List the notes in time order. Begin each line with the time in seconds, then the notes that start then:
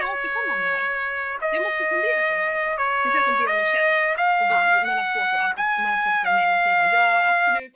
0.00 C#5
1.41 D#5
2.77 C#5
3.46 D#5
4.17 F5
4.84 F#5
5.56 G#5
6.24 F5